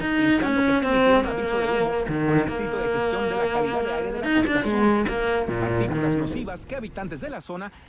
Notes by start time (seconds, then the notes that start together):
0.00 D#4
0.42 C#4
0.83 C4
1.24 A#3
2.08 D#3
2.48 A#3
4.23 D#4
4.46 D4
4.64 G#3
5.08 A#3
5.48 A#2
5.89 D#3